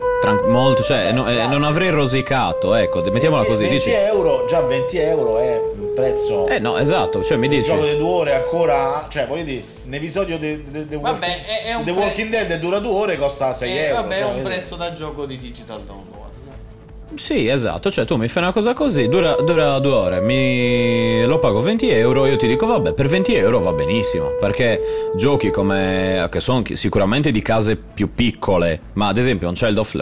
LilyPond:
\new Staff \with { instrumentName = "horn" } { \time 4/4 \tempo 4 = 73 b'8 c''8 d''2 c''4~ | c''4 b'4 a'4 gis'4 | a'2 b'4 a'4~ | a'1~ |
a'1~ | a'2. b'4 | cis''4 b'4. a'4. | b'2 a'2 | }